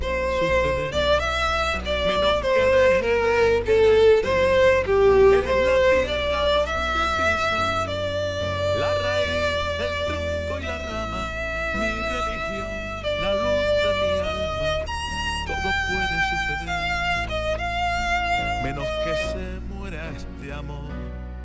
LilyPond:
\new Staff \with { instrumentName = "violin" } { \time 4/4 \tempo 4 = 99 c''4. d''8 e''4 d''4 | c''4 ais'4 a'4 c''4 | g'4 c''4 d''4 e''4~ | e''4 d''2.~ |
d''4. e''2~ e''8~ | e''4. d''2 dis''8~ | dis''8 ais''4 g''2 f''8~ | f''8 dis''8 f''2 dis''4 | }